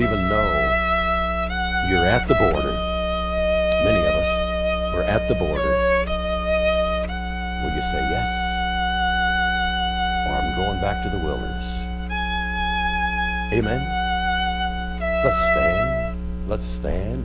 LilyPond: \new Staff \with { instrumentName = "violin" } { \time 4/4 \tempo 4 = 119 e''2. fis''4~ | fis''8 e''8 dis''2.~ | dis''2. cis''4 | dis''2 fis''2~ |
fis''1~ | fis''1 | gis''2. fis''4~ | fis''4.~ fis''16 e''2~ e''16 | }